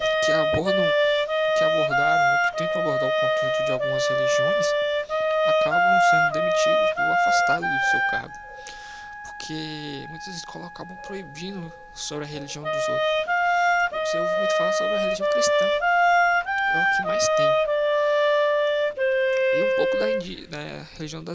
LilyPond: \new Staff \with { instrumentName = "clarinet" } { \time 4/4 \tempo 4 = 95 dis''4 d''4 dis''4 f''4 | dis''2 d''2 | dis''4 f''4 dis''4 f''4 | g''4 gis''2.~ |
gis''1 | dis''4 f''4 dis''2 | d''4 f''4 g''4 dis''4 | d''2 c''2 | }